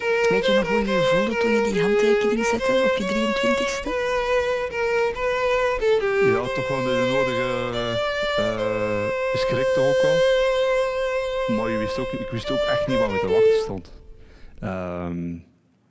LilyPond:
\new Staff \with { instrumentName = "violin" } { \time 4/4 \tempo 4 = 140 ais'4 c''8 ais'8 c''4 ais'4 | gis'4. ais'8 c''4 cis''4~ | cis''4 b'2 ais'4 | b'4. a'8 g'4 c''4~ |
c''2 d''2 | c''1~ | c''1~ | c''4 d''4 c''8 ais'8 a'4 | }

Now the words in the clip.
Weet je nog hoe je je voelde toen je die handtekening zette op je 23ste? Ja, toch wel met de nodige uh, schrik toch ook wel. Maar je wist ook, ik wist ook echt niet wat me te wachten stond. Um,